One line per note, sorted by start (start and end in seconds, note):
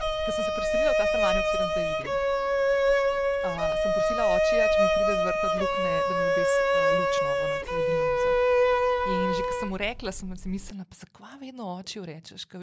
0.00 2.03 D#5
2.05 3.58 C#5
3.58 5.60 D#5
5.60 7.63 C#5
7.66 9.70 B4